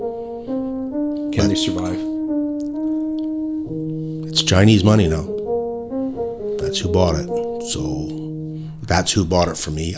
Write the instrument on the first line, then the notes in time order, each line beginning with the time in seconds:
tuba
0.00 A#3
0.47 C4
0.91 D4
1.38 D#4
2.27 D4
2.73 D#4
3.66 D#3
4.79 F3
5.01 G3
5.26 G#3
5.45 A#3
5.90 C4
6.15 A#3
6.38 G#3
6.58 G3
6.82 G#3
7.06 F3
7.28 A#3
7.73 D#3